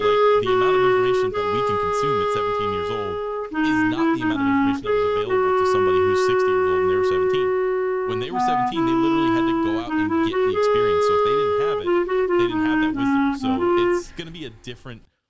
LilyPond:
\new Staff \with { instrumentName = "clarinet" } { \time 4/4 \tempo 4 = 137 gis'4 fis'2 gis'4~ | gis'1 | dis'4 e'8 dis'8 cis'4 gis'4 | fis'1~ |
fis'2. b4 | e'2~ e'8 dis'8 e'8 fis'8 | gis'2. f'8 fis'8 | f'8 dis'4 cis'4 c'8 f'4 | }